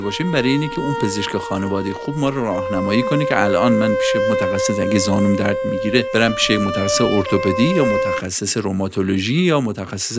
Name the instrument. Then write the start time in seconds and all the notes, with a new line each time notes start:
violin
0.00 A#4
2.49 C5
6.24 D5
7.25 C5